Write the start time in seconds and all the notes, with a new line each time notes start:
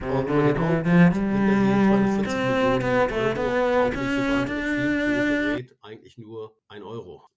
0.00 C3
0.27 D3
0.57 E3
0.84 F3
1.11 G3
2.25 C4
2.81 B3
3.09 A3
3.35 B3
3.94 C#4
4.47 D4